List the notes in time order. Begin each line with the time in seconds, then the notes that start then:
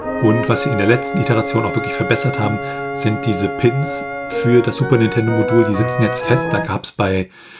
0.00 C4 D#4 G#4 D#5
0.48 C#4 F5
2.42 C#3
3.82 C#4
4.30 A#3 A#4
4.78 F#3 F#5
5.26 B3 D#4 B4
5.48 E4
5.72 B2 F#4 D#5
6.19 E3 E4 G#5
6.47 D#4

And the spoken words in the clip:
Und was sie in der letzten Iteration auch wirklich verbessert haben, sind diese Pins für das Super Nintendo Modul. Die sitzen jetzt fest. Da gab es bei